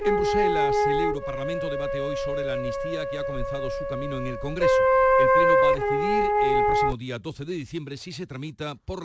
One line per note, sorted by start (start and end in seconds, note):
0.00 1.14 G#4
1.14 4.60 C#5
4.60 5.75 C5
5.76 6.91 G#4